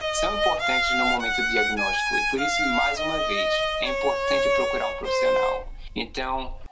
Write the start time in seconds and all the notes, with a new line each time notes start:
0.00 D#5
0.59 F5
1.19 F#5
1.76 G#5
2.38 F5
2.96 D#5
3.84 C#5
5.04 C5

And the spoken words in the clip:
são importantes no momento do diagnóstico. E por isso, mais uma vez, é importante procurar um profissional. Então,